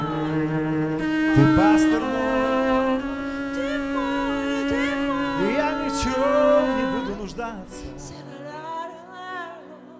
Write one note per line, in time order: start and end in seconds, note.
0.00 0.99 D#3
0.99 2.00 D#4
2.00 3.00 C4
3.00 6.05 C#4
6.06 7.08 C4